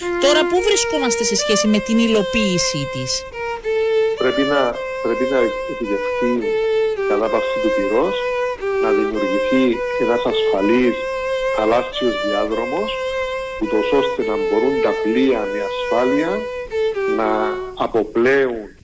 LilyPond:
\new Staff \with { instrumentName = "violin" } { \time 4/4 \tempo 4 = 108 f'4 ais'4. d''8 c''4~ | c''2 ais'8 a'4 d''8~ | d''8 c''2 b'4 a'8~ | a'8 g'8 c''4. b'4 g'8~ |
g'8 c''4 b'4 a'8 b'8 c''8~ | c''4. d''4 c''4.~ | c''8 b'4 a'2 b'8~ | b'2 a'8 g'8 fis'4 | }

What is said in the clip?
Τώρα πού βρισκόμαστε σε σχέση με την υλοποίησή της; Πρέπει να, πρέπει να επιτευχθεί κατάπαυση του πυρός, να δημιουργηθεί ένας ασφαλής θαλάσσιος διάδρομος ούτως ώστε να μπορούν τα πλοία με ασφάλεια να αποπλέουν